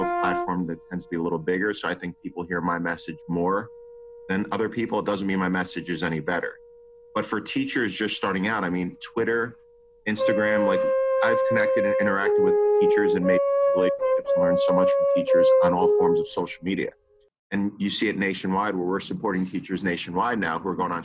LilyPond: \new Staff \with { instrumentName = "horn" } { \time 4/4 \tempo 4 = 118 f'4 ais'2.~ | ais'1~ | ais'1~ | ais'1~ |
ais'1 | c''1 | gis'2 cis''4. c''8 | cis''2 c''4 gis'4 | }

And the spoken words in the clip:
a platform that tends to be a little bigger, so I think people hear my message more than other people. It doesn't mean my message is any better but for teachers just starting out, I mean, Twitter, Instagram, like I've connected and interacted with teachers and made relationships and learned so much from teachers on all forms of social media. And you see it nationwide where we're supporting teachers nationwide now who are going on